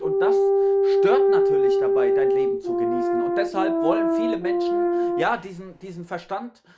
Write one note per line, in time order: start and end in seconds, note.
0.00 2.64 G4
2.64 3.51 F4
3.51 4.40 E4
4.40 5.28 F4